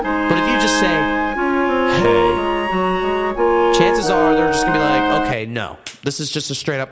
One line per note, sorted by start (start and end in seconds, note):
0.00 1.35 G#3
0.00 1.33 D#4
0.00 1.36 C5
0.00 1.99 G#5
1.34 1.67 C#4
1.34 2.67 F4
1.34 4.66 C#5
1.67 2.00 C4
1.99 2.34 A#3
1.99 3.32 A#5
2.35 2.69 G#3
2.67 3.01 F#3
2.67 3.34 F#4
3.01 3.35 G#3
3.35 4.02 A#3
3.35 4.01 F4
3.35 4.00 G#5
4.00 4.66 D#3
4.00 5.33 D#4
4.00 5.33 F#5
4.66 5.33 G#3
4.66 5.32 C5